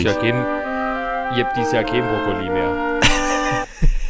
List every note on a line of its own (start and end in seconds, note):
0.00 0.62 B3
0.00 0.30 D#4
0.00 1.82 G4
0.00 0.64 D5
0.31 0.62 D4
0.62 1.53 C4
0.62 0.94 D#5
0.94 1.23 F5
1.23 1.80 G5
1.53 1.84 A#3
1.53 2.44 D#4
1.80 2.44 A3
1.80 2.43 C5
1.80 3.02 F5
2.44 3.04 A#3
2.44 3.65 D4
2.44 3.04 A#4
3.04 3.65 B3
3.04 3.65 D5
3.04 3.65 G5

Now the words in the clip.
ewig. Jahr kein, ihr habt dieses Jahr kein Brokkoli mehr.